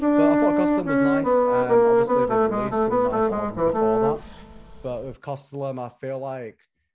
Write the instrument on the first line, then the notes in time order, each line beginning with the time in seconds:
bassoon
0.00 D4
0.85 C#4
1.23 B3
1.68 A#3
2.06 B3
2.28 A3
2.50 G#3
2.70 A3
2.89 B3
3.11 A3
3.30 G#3
3.56 E3
3.72 A3